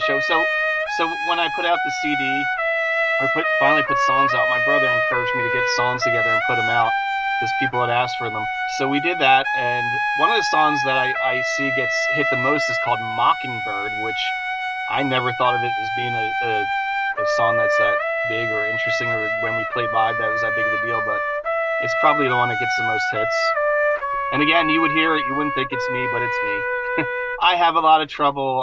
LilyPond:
\new Staff \with { instrumentName = "trumpet" } { \time 4/4 \tempo 4 = 70 dis''4 gis''4 fis''4 e''4 | dis''8 cis''8 dis''4 b'4 e''8 fis''8 | g''4 fis''2 gis''4~ | gis''4 e''2 fis''4~ |
fis''2 g''2 | d''4 e''2 d''4~ | d''4 e''4 fis''4 e''8 d''8 | cis''2 b'2 | }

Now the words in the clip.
show. So so when I put out the CD, or put finally put songs out. My brother encouraged me to get songs together and put them out because people had asked for them. So we did that. And one of the songs that I, I see gets hit the most is called Mockingbird, which I never thought of it as being a, a, a song that's that big or interesting or when we played live that was that big of a deal, but it's probably the one that gets the most hits. And again, you would hear it, you wouldn't think it's me, but it's me. I have a lot of trouble